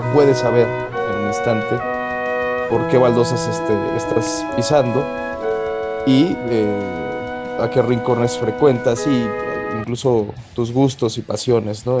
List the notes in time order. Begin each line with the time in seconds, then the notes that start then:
0.00 B2 D#4 F#4 B4
0.90 A#3 F#4 C#5 F#5
1.79 B3 B4 D#5
2.69 E3 E4 G#5
3.56 E4
4.03 D#4
4.45 C#4 C#5
4.92 B3
5.40 A3 F#5
6.26 B3 D#4 B4
8.95 G#4 D#5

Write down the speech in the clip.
puede saber en un instante por qué baldosas este, estás pisando y eh, a qué rincones frecuentas y incluso tus gustos y pasiones, ¿no?